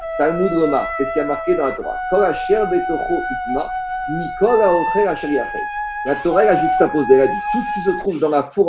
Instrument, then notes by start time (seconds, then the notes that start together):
flute
0.00 E5
1.80 F#5
4.46 A5
5.07 G#5
6.28 F#5
6.84 G#5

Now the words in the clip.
Talmud remarque, qu'est-ce qui a marqué dans la Torah? La Torah a juxtaposé, elle a dit tout ce qui se trouve dans la four